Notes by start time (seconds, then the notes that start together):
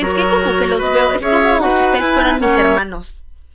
0.00 F#3 F#4 A#4 C#5
0.78 B3 B4 D#5
1.20 C#4 G#4 C#5 E5
1.59 D#4 F#4 B4 F#5
1.98 E4 G#5
2.17 D#4
2.38 A#3 C#4 C#5 F#5
2.60 E5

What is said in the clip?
es que como que los veo, es como si ustedes fueran mis hermanos.